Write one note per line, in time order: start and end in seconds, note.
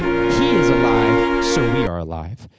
0.00 1.18 A#2
0.00 1.87 C#4
0.00 1.87 F4
0.00 1.87 A#4
1.18 1.86 A#3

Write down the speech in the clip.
He is alive, so we are alive.